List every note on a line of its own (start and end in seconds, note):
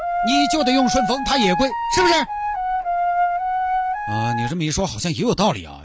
0.00 0.56 F5
0.57 1.12 F#5
1.12 1.68 G#5
1.69 2.25 A#5
2.27 2.54 G#5
2.54 2.82 F#5
2.83 3.38 F5
3.38 3.93 F#5
3.93 4.49 G#5